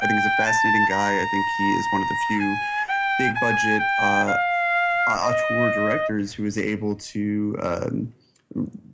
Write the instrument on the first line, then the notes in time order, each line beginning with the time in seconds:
trumpet
0.00 G5
0.46 A5
0.89 A#5
2.39 G#5
2.87 G5
3.34 G#5
3.79 G5
4.27 F5
5.21 D#5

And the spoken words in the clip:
I think is a fascinating guy. I think he is one of the few big budget uh, auteur directors who is able to um,